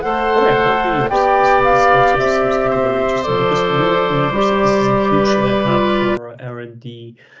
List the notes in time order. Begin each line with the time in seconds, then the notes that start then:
0.00 A3 A4 C5 F#5
1.08 B3 G4 D5 G5
1.63 F5
2.17 C4 E5
2.70 C5
3.22 F3 A4 D5
4.31 G3 G4
5.11 B4
5.66 F4